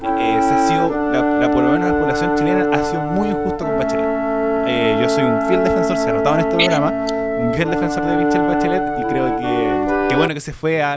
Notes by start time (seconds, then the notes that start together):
0.00 C#4 E4 A4 G5
0.87 D4 F#5
1.80 D3
3.57 A3 C#4 E5
7.60 D3 D4 F#5
8.99 E4
9.40 D4 F#4
9.86 G4 B4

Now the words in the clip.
eh, se ha sido, la, por lo menos la población chilena ha sido muy injusto con Bachelet. Eh, yo soy un fiel defensor, se ha notado en este programa, un fiel defensor de Michelle Bachelet y creo que, qué bueno que se fue a